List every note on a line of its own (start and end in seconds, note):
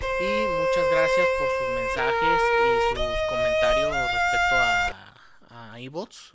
0.01 1.97 C5
1.97 2.95 A#4
2.96 3.92 D#5
3.92 4.90 F5